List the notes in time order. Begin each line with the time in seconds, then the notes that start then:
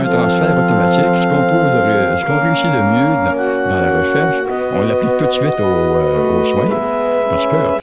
0.00 F3 C4 A4 F5
2.23 A#3 C#4 A#4
3.35 F#4 F#5
4.47 B3 D#5
5.60 F#4 B4
6.14 A3
6.68 G#3 B3 E5
7.24 C#4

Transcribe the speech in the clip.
un transfert automatique. Ce qu'on trouve de, ce qu'on réussit de mieux dans, dans la recherche, on l'applique tout de suite aux, euh, aux soins. Parce que euh,